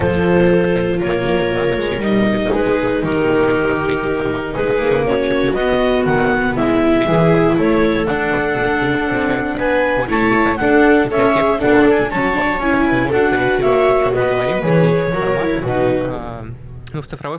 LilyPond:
<<
  \new Staff \with { instrumentName = "clarinet" } { \time 4/4 \tempo 4 = 119 c''2 cis''2 | dis''4 b'4 ais'2~ | ais'4 b'4 cis''4 dis''4 | fis''4 e''2 cis''4 |
fis''2. gis''4 | a''4 fis''4 e''4 fis''8 gis''8 | a''4 gis''4 fis''4 e''4 | dis''4 cis''2 b'4 | }
  \new Staff \with { instrumentName = "viola" } { \time 4/4 a'2 ais'2~ | ais'4 gis'4 g'2~ | g'4 gis'4 fis'2~ | fis'4 e'4 gis'4 a'4~ |
a'2. b'4 | cis''4 a'4 cis''4 a'4 | cis''4. b'8 a'8 b'8 cis''4 | b'2 ais'4 fis'4 | }
  \new Staff \with { instrumentName = "viola" } { \time 4/4 f'1 | dis'1~ | dis'2 cis'4 b4~ | b2 e'2 |
d'1 | e'4 d'4 a'8 gis'8 d'4 | cis'8 d'8 e'4 fis'2~ | fis'4 gis'4 fis'8 e'8 dis'4 | }
  \new Staff \with { instrumentName = "double bass" } { \time 4/4 f2 ais4. gis8 | g4 gis4 dis2~ | dis4 gis8 ais4. b4 | dis4 gis4 e4 a4 |
d'2 c'4 b4 | a4 d'4 cis'4 d'4 | fis4 cis'4 d'4 ais4 | b4 e4 fis4 b,4 | }
>>